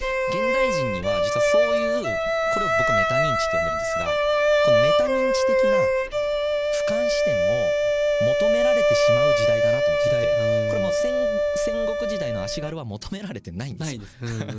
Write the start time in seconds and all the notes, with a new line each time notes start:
0.00 C5
1.03 D5
2.03 E5
4.05 D5
5.06 C5
6.11 D5